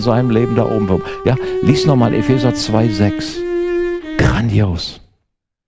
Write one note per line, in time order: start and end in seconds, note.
0.00 1.33 G4
1.33 1.98 F#4
1.98 2.63 D4
2.63 3.30 D#4
3.34 4.01 F4
4.02 4.36 D#4